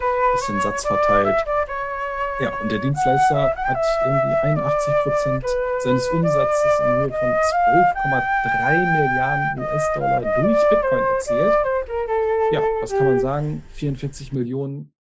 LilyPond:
\new Staff \with { instrumentName = "flute" } { \time 4/4 \tempo 4 = 144 b'4 cis''4 d''4 e''8 d''8 | cis''2. fis''4 | e''8 fis''16 g''16 e''2 d''4~ | d''4 b'2 d''4~ |
d''4 dis''4 f''4 g''4~ | g''2. dis''4 | f''8 dis''8 d''4 c''4 d''4 | c''8 ais'8 a'2 g'4 | }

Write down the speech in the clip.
bisschen Satz verteilt. Ja, und der Dienstleister hat irgendwie 81 Prozent seines Umsatzes in Höhe von 12,3 Milliarden US-Dollar durch Bitcoin erzielt. Ja, was kann man sagen? 44 Millionen